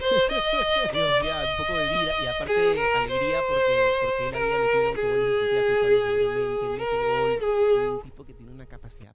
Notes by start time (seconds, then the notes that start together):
0.00 C5
0.29 D#5
0.94 D5
1.22 D#5
2.47 G#4
2.76 A#4
3.08 C5
4.32 A#4
4.95 G#4
6.78 A#4
7.39 G#4